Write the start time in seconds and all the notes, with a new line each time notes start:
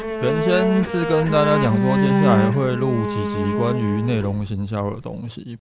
0.00 A3
0.85 A#3
1.27 G#3
1.69 G3
2.52 G#3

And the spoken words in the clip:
原先是跟大家讲说，接下来会录几集关于内容行销的东西。